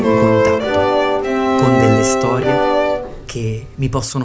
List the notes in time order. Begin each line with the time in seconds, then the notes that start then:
0.00 A3 E4 A4 C5
0.60 B3 D4 G4 D5
1.21 C4 E5
2.41 B3 D4 D5